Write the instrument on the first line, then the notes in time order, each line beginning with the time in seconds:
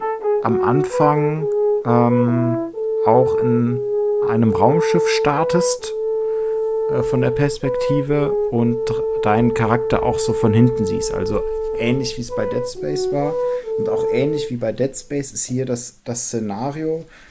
horn
0.00 A4
0.21 G#4
0.46 F#4
0.90 B4
1.13 A4
1.38 G#4
1.85 A4
2.07 B4
2.26 E4
2.73 A4
3.65 G#4
4.43 A4
5.33 B4
5.79 A4
7.61 B4
8.08 G#4
8.54 A4
12.28 B4
12.75 F#4
13.18 B4
13.63 A4